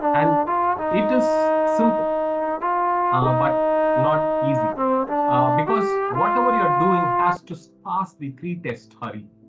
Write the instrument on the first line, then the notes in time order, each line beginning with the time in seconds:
trombone
0.00 D4
0.46 F4
0.78 D#4
2.60 F4
3.24 D#4
4.76 C4
5.07 D4
5.66 G4
6.14 F4